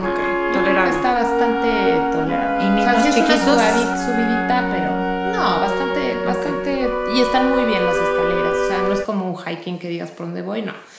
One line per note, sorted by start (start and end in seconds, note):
0.00 1.13 C#3
0.00 1.14 F4
0.00 1.13 G#4
0.00 1.13 C#5
1.13 2.26 A#3
1.13 5.66 C#4
1.13 2.26 A#4
1.13 2.28 F#5
2.26 3.39 G#3
2.26 3.39 B4
2.26 3.38 F5
3.38 6.78 F#3
3.38 3.96 A#4
3.38 5.64 F#5
3.97 4.54 G#4
4.55 6.79 A#4
5.66 7.91 F#4
5.66 6.79 C#5
6.78 9.04 B3
6.78 9.05 B4
6.78 9.05 D5
7.91 9.04 G4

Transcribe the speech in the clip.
no, Ok, no. Yo creo tolerable. que está bastante tolerable. ¿Y o niños sea, sí es una chiquitos? subidita, pero no, bastante, bastante. Y están muy bien las escaleras. O sea, no es como un hiking que digas por dónde voy, no.